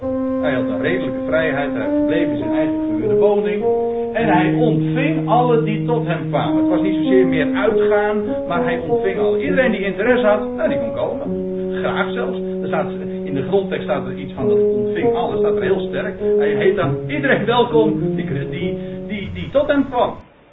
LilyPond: \new Staff \with { instrumentName = "tuba" } { \time 4/4 \tempo 4 = 100 c'2. d'4 | dis'4 gis4 ais4 dis4~ | dis2~ dis8. dis'4 c'16~ | c'8. gis4 cis'8 b8 ais8 gis8 fis16~ |
fis8. b4 cis'4 fis4~ fis16~ | fis1 | gis4 ais8 gis8 fis4 gis4 | cis4. dis8 f8 cis8 fis4 | }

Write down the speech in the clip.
Hij had een redelijke vrijheid, hij verbleef in zijn eigen gehuurde woning. En hij ontving alle die tot hem kwamen. Het was niet zozeer meer uitgaan, maar hij ontving alle. Iedereen die interesse had, nou, die kon komen. Graag zelfs. Er staat, in de grondtekst staat er iets van dat ontving alles, staat er heel sterk. Hij heet daar iedereen welkom die, die, die, die tot hem kwam.